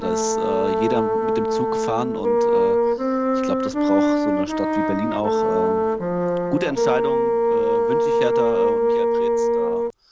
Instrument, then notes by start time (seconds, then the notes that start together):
bassoon
0.00 A3
2.22 A#3
2.97 C4
3.72 D4
4.47 D#4
5.23 A3
5.98 F3
6.75 A#3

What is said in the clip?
Da ist äh, jeder mit dem Zug gefahren und äh, ich glaube, das braucht so eine Stadt wie Berlin auch. Äh, gute Entscheidung, äh, wünsche ich Hertha äh, und Michael Preetz. Äh,